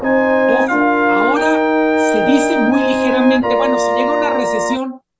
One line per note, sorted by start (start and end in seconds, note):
0.00 0.69 C4
0.00 0.69 D#4
0.00 0.68 C5
0.00 0.67 G#5
0.67 1.36 D4
0.67 1.37 F4
0.67 2.72 A#4
0.67 1.35 F5
1.35 2.21 D#4
1.35 3.42 D#4
1.35 2.72 G5
2.23 2.71 D4
2.71 3.39 C4
2.71 3.40 C5
2.71 3.40 G#5
3.41 4.77 A#3
3.41 4.77 F4
3.41 4.77 D5
3.41 4.77 A#5